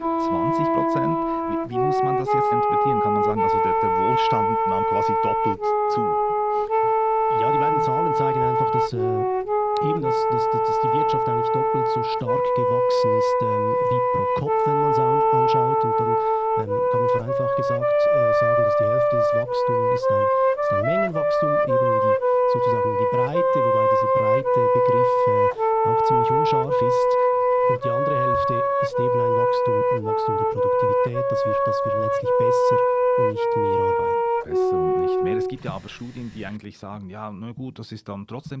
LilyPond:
\new Staff \with { instrumentName = "saxophone" } { \time 4/4 \tempo 4 = 54 e'4. fis'8 gis'4 a'4~ | a'4 gis'4 a'2 | fis'8 gis'8 a'2 b'4~ | b'4 a'2 b'8 cis''8 |
d''4. b'8 c''8 d''16 e''16 d''8 c''8 | b'4 c''4 b'4 a'4 | b'4 cis''4 b'4 a'8 b'8 | cis''4 b'4 ais'4 fis'4 | }